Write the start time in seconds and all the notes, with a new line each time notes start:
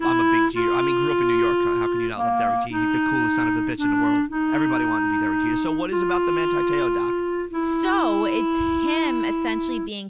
0.00 E4
0.53 F4
2.14 A#3
2.70 D#4
3.75 D4
4.28 D#4
5.89 F4
7.50 E4